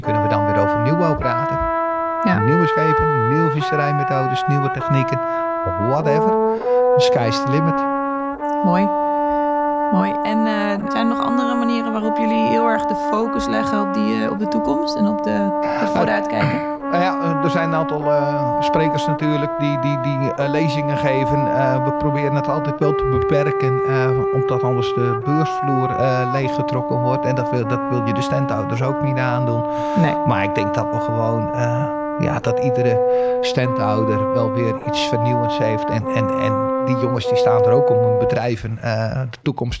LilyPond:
\new Staff \with { instrumentName = "trombone" } { \time 4/4 \tempo 4 = 50 d'4 e'4 a'4 fis'4 | e'4 a8 b8 cis'4 d'4~ | d'4 cis'4 d'4 cis'4 | d'2 cis'4 d'4 |
e'4 d'2 g'4~ | g'4 fis'4 d'4 cis'4 | d'2. b4 | c'4 d'4 c'4 b4 | }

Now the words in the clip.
kunnen we dan weer over nieuwbouw praten. Ja. Nieuwe schepen, nieuwe visserijmethodes, nieuwe technieken, whatever. Sky's the limit. Mooi. Mooi. En eh, zijn er nog andere manieren waarop jullie heel erg de focus leggen op, die, eh, op de toekomst en op de, het vooruitkijken? Nou ja, eh, er zijn een aantal eh, sprekers natuurlijk die, die, die eh, lezingen geven. Eh, we proberen het altijd wel te beperken, eh, omdat anders de beursvloer eh, leeggetrokken wordt. En dat wil, dat wil je de standhouders ook niet aandoen. Nee. Maar ik denk dat we gewoon, eh, ja, dat iedere standhouder wel weer iets vernieuwends heeft. En, en, en die jongens die staan er ook om hun bedrijven eh, de toekomst